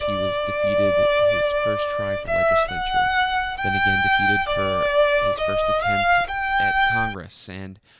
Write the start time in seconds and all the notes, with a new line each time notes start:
0.00 D5
2.27 E5
2.68 F#5
3.57 G5
4.46 D5
5.37 D#5
5.82 F5
6.28 G5